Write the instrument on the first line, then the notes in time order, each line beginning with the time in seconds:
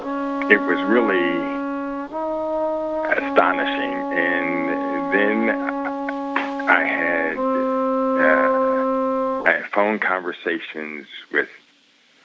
trombone
0.00 C#4
2.10 D#4
3.15 C#4
7.33 C4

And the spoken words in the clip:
it was really astonishing, and then I had uh, I had phone conversations with